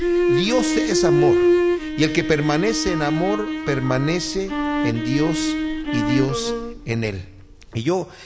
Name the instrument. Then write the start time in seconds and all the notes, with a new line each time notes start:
viola
0.00 F4
0.46 D#4
0.90 F4
1.78 D#4
4.49 D4
4.94 D#4
5.85 D4
6.28 A#3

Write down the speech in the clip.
Dios es amor. Y el que permanece en amor, permanece en Dios y Dios en él. Y yo